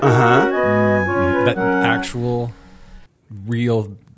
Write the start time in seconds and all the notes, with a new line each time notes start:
0.00 D#4 F#4 A#4 F#5
0.29 C#4
0.50 B3 D#5 G#5
1.04 C#4 F4 C#5
1.32 B4
1.52 F#3 C#4 A#4 F#5